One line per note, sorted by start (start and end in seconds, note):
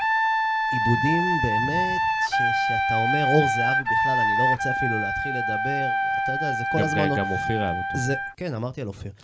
0.00 2.28 A5
2.31 3.83 G5
3.85 4.57 A5
4.57 8.35 G5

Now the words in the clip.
עיבודים באמת, ש, שאתה אומר, אור זהבי בכלל, אני לא רוצה אפילו להתחיל לדבר, אתה יודע, זה כל גם- הזמן... גם אופיר היה לו טוב. זה, כן, אמרתי על אופיר.